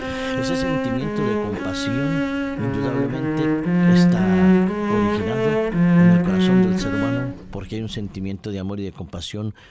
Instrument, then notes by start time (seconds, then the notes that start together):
cello
0.00 C4
1.00 G#3
1.59 C#4
2.57 C#3
3.11 D#3
3.65 F3
4.18 F#3
4.67 G#3
5.19 A3
5.73 F3
6.26 F#3
6.80 C#4